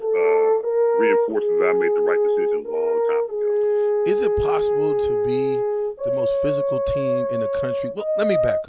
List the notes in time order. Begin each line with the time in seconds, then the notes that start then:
0.00 A4
0.63 A#4
1.30 G#4
2.65 A#4
3.28 G#4
5.97 C#5
7.98 D#5